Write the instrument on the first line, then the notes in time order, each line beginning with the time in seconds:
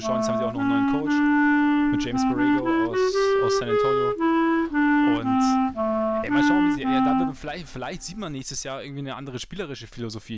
clarinet
0.00 A3
0.54 C#4
1.02 D4
2.09 C4
2.34 D4
2.62 E4
2.90 F#4
3.11 G4
3.65 G#4
4.15 E4
4.69 D4
5.20 C4
5.73 A3
6.26 D4
6.79 C4